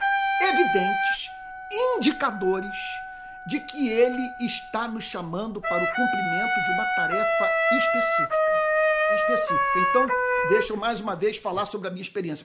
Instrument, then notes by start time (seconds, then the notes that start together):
trumpet
0.00 G5
1.17 F#5
5.62 E5
5.94 F#5
7.10 E5
8.30 D#5
9.47 C#5
10.08 B4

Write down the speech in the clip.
evidentes, indicadores de que ele está nos chamando para o cumprimento de uma tarefa específica. Específica. Então, deixa eu mais uma vez falar sobre a minha experiência.